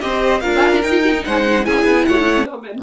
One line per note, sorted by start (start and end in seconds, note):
0.00 0.42 C4
0.00 0.41 G4
0.00 0.42 C5
0.00 0.40 D#5
0.40 0.84 D4
0.40 0.83 F4
0.40 1.24 A#4
0.40 0.81 F5
0.82 1.24 D#4
0.82 1.63 D#4
0.82 1.22 G5
1.24 1.66 G#3
1.24 1.66 C5
1.24 1.65 F#5
1.63 1.84 C#4
1.63 2.45 E4
1.63 2.06 G#4
1.63 2.05 G#5
1.84 2.04 B3
2.05 2.46 A3
2.05 2.46 C#5
2.05 2.45 F#5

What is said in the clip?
Ich war mir sicher, die haben den aus dem Rennen genommen.